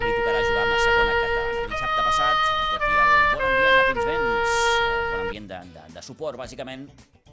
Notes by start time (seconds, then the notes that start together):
0.00 A#4
1.70 D#5
2.80 D5
3.38 C5
3.95 A#4